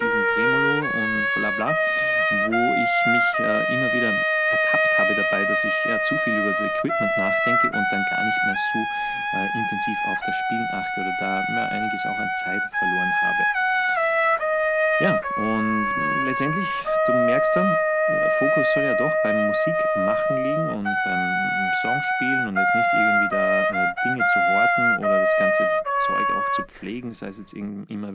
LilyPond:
\new Staff \with { instrumentName = "trumpet" } { \time 4/4 \tempo 4 = 72 ais'4 cis''4 dis''4 f''4 | dis''1~ | dis''16 e''4 fis''4 gis''4.~ gis''16~ | gis''16 fis''2. gis''8.~ |
gis''16 fis''8 e''8 dis''4 cis''4.~ cis''16~ | cis''16 dis''2.~ dis''8.~ | dis''4 fis''2 f''4 | dis''8 f''16 fis''16 f''4 dis''4 cis''4 | }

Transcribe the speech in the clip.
diesem Tremolo und bla bla, wo ich mich äh, immer wieder ertappt habe dabei, dass ich ja, zu viel über das Equipment nachdenke und dann gar nicht mehr so äh, intensiv auf das Spielen achte oder da ja, einiges auch an Zeit verloren habe. Ja, und letztendlich, du merkst dann, Fokus soll ja doch beim Musikmachen liegen und beim Songspielen und jetzt nicht irgendwie da äh, Dinge zu horten oder das ganze Zeug auch zu pflegen, sei es jetzt immer